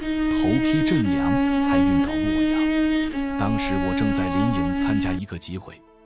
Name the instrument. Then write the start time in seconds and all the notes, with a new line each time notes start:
viola
0.00 D#4
1.04 C#4
2.06 D#4
3.12 C#4